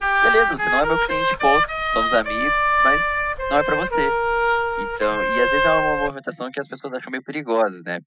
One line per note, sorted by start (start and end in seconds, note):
0.00 0.56 G4
0.58 0.82 G#4
0.82 1.08 A#4
1.08 1.36 C5
1.39 1.67 D5
1.68 2.23 D#5
2.24 3.35 D5
3.38 3.90 C5
3.90 4.99 A#4
4.99 6.10 C5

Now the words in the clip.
beleza, você não é meu cliente, ponto. Somos amigos, mas não é pra você. Então, e às vezes é uma movimentação que as pessoas acham meio perigosas, né?